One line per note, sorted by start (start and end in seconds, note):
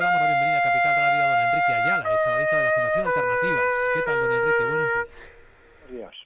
0.00 2.03 F5
2.04 3.05 D#5
3.05 4.06 B4
4.06 5.08 A#4